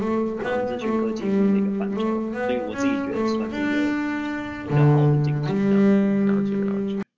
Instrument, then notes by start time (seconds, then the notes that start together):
double bass
0.00 A3
0.43 B3
0.81 A3
1.20 G3
1.96 A3
2.33 B3
2.72 C#4
3.14 A3
3.51 D4
4.69 D3
5.46 G3